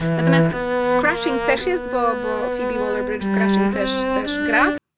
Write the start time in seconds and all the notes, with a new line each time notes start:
0.00 E3
0.52 B3
1.04 A#3
1.60 B3
3.20 G3
3.72 C4
4.25 D4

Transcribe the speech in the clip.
Natomiast w Crashing też jest, bo, bo Phoebe Waller-Bridge w Crashing też, też gra.